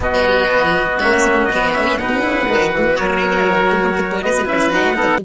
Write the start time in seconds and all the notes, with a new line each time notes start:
0.00 B2 B3 F#4 D#5
0.51 B3
0.99 A#3 C#4 E5
1.45 B3 D#5
1.51 B3
1.72 C#4 E5
1.97 B2 D#4 B4 F#5
2.22 C#3 E4
2.47 D#3 F#4
2.72 E3
2.96 F#3 A#4 C#5
4.22 B3 B4 D#5
4.45 C#4 E4 E5
4.69 D#4 F#4 F#5
4.94 B3 D#4 A4